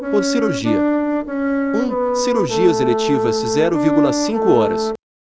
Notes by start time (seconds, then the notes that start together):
0.00 C#4
0.63 D4
1.26 C#4
1.87 B3
2.48 A3
3.71 D4
4.32 A3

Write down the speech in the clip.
por cirurgia. 1. Cirurgias eletivas 0,5 horas.